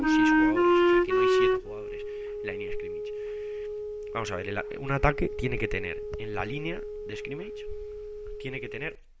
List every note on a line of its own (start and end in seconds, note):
0.00 0.53 D#4
0.53 1.05 F4
1.06 1.57 F#4
1.57 8.94 G#4